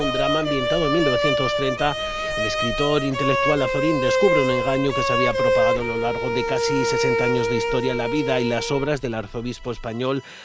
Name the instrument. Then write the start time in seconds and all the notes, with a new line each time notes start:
violin
0.00 D#5
0.44 D5
1.77 D#5
3.13 C#5
3.55 C5
4.89 C#5
5.33 C5
5.79 A#4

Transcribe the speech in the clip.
un drama ambientado en 1930. El escritor intelectual Azorín descubre un engaño que se había propagado a lo largo de casi 60 años de historia, la vida y las obras del arzobispo español